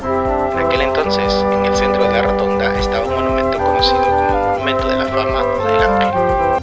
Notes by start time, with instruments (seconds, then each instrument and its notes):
0.00 bassoon C4, trombone E4, saxophone G4, flute E5
0.27 trombone D4
0.51 bassoon E3, trombone C4
0.76 bassoon C3
1.03 bassoon G3, trombone B3, flute D5
3.03 bassoon C4, trombone C4
3.09 flute E5
3.56 bassoon B3, trombone D4, flute G5
3.83 trombone C4
4.09 trombone D4
4.33 flute F5
4.57 trombone C4, bassoon C4, flute E5
5.10 trombone G4, saxophone C5
5.35 bassoon B3
5.58 bassoon A3, trombone A4, flute F5
5.85 bassoon G3
6.11 bassoon F3, trombone G4, flute G5
6.37 bassoon E3